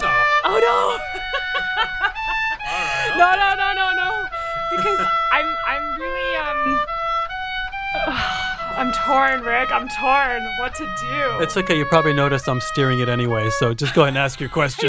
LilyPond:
\new Staff \with { instrumentName = "oboe" } { \time 4/4 \tempo 4 = 140 d''4 e''4 fis''2~ | fis''4 a''4 gis''2 | fis''2 e''2~ | e''2 c''4 d''4 |
e''4 fis''4 g''4 fis''4 | e''2 dis''4 gis''4 | fis''4 dis''2 cis''4~ | cis''4 dis''2 cis''4 | }